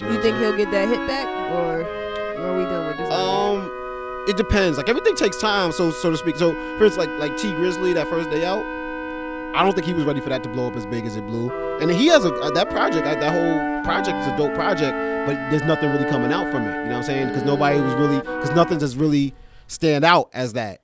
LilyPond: <<
  \new Staff \with { instrumentName = "flute" } { \time 4/4 \tempo 4 = 102 gis''2 fis''4 dis''4 | e''4 fis''4 dis''2~ | dis''2. fis''4~ | fis''1~ |
fis''2.~ fis''8 e''8~ | e''8 d''4 e''4 fis''4 g''8~ | g''8 e''2 fis''4.~ | fis''2 d''4 b'4 | }
  \new Staff \with { instrumentName = "oboe" } { \time 4/4 dis''4 cis''2 c''4 | cis''2 b'2~ | b'1~ | b'1~ |
b'1~ | b'4. a'2 b'8~ | b'8 a'2.~ a'8~ | a'2 g'4 fis'4 | }
  \new Staff \with { instrumentName = "clarinet" } { \time 4/4 gis'8 fis'8 e'4 fis'4 gis'4~ | gis'4 fis'2.~ | fis'2. dis'4~ | dis'1~ |
dis'2.~ dis'8 g'8~ | g'8 fis'4 e'4 d'4.~ | d'8 cis'2 d'4.~ | d'2. dis'4 | }
  \new Staff \with { instrumentName = "bassoon" } { \time 4/4 c'4 cis'4 dis'4 gis4 | cis'4 ais4 b2~ | b1~ | b1~ |
b2.~ b8 e8~ | e8 b4 cis'4 d'4 g8~ | g8 a2 d4.~ | d2 ais4 b4 | }
>>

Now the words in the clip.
You know. you think he'll get that hit back, or are we done with this? Um, it depends. Like everything takes time, so so to speak. So for instance, like like Tee Grizzley that first day out, I don't think he was ready for that to blow up as big as it blew. And he has a uh, that project, uh, that whole project is a dope project, but there's nothing really coming out from it. You know what I'm saying? Because nobody was really because nothing just really stand out as that.